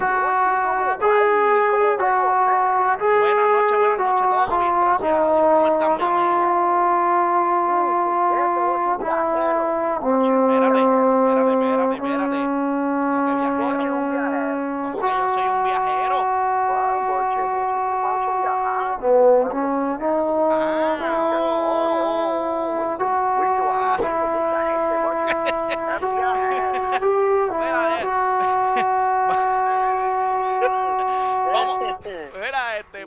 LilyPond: \new Staff \with { instrumentName = "trombone" } { \time 4/4 \tempo 4 = 60 fis'4 gis'4 fis'4 gis'4 | fis'8 f'8 dis'4 f'2~ | f'4 e'4 c'2 | cis'2. fis'4~ |
fis'2. b8 cis'8 | dis'4 e'2 fis'4 | e'2 fis'4 g'8 e'8 | fis'1 | }